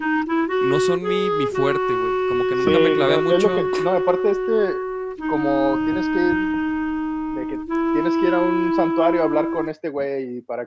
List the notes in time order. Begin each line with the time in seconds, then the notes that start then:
0.00 D#4
0.26 E4
0.47 F#4
1.01 G#4
1.51 F#4
5.17 D#4
7.66 E4